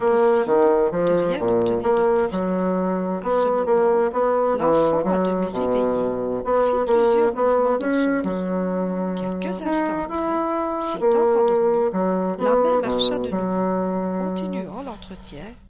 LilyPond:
\new Staff \with { instrumentName = "bassoon" } { \time 4/4 \tempo 4 = 131 ais4 dis4 f4 ais,4 | ais4 fis2 b4 | ais4 b4 e4 fis4 | b,2 b4 ais4 |
b4 cis'4 fis2~ | fis4 dis'4 e'2 | ais2 fis4 b4 | b,4 fis2. | }